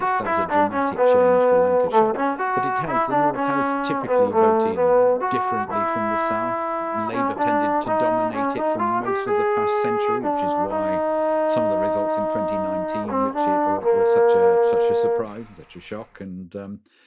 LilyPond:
\new Staff \with { instrumentName = "trombone" } { \time 4/4 \tempo 4 = 126 fis'8 e'8 d'8 cis'8 b2 | a8 cis'8 fis'4 e'8 d'8 cis'4~ | cis'8 b8 a4 b4 fis'4 | e'2. cis'8 d'8~ |
d'8 dis'4 cis'8 dis'8 f'8 g'8 gis'8~ | gis'4. d'4 dis'4.~ | dis'2.~ dis'8 c'8 | d'4 ais2. | }